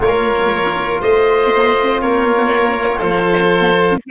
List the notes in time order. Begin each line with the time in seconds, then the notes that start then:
0.00 A#3 F4 A#4 C#5
1.00 A3 C5 D#5
2.01 A#3 A#4 C#5
2.98 F3 A4 C5